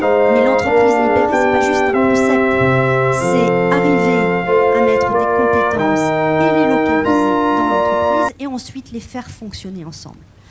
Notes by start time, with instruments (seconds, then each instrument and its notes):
0.00 tuba G#3, trombone D#4, horn C5, trumpet F5
0.63 tuba A#3, trombone D4, horn A#4
0.97 horn G#4
1.28 tuba B3, horn G4, trumpet G5
1.92 tuba C4, trombone C4, trumpet E5
2.59 tuba C3
3.20 tuba F3, horn A4, trumpet F5
4.45 tuba A3, trombone F4, horn C5
5.10 tuba A#3, horn A#4, trumpet D5
5.75 tuba D#3, trombone D#4, trumpet G5
6.38 tuba D#4
7.04 tuba D4, trombone F4, trumpet A#5
7.68 tuba A#3, horn D5